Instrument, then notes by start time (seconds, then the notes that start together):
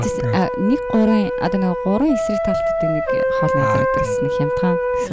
flute
0.00 B4
2.06 E5
3.06 C5
4.05 B4